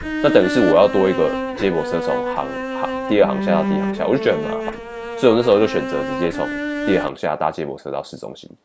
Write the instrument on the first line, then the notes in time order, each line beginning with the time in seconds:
cello
0.02 D#4
0.41 D4
0.76 C4
1.61 B3
2.36 C4
3.15 G3
3.94 A3
4.73 A#3
5.52 C4
6.32 D4